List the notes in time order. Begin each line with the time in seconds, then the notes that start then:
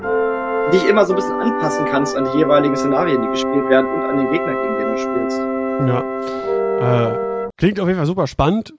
0.00 A3 C4 A4 F5
1.07 B3 D4 G4 D5
2.14 C4 E5
6.42 G3 A#3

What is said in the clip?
dich immer so ein bisschen anpassen kannst an die jeweiligen Szenarien, die gespielt werden und an den Gegner, gegen den du spielst. Ja. Äh, klingt auf jeden Fall super spannend.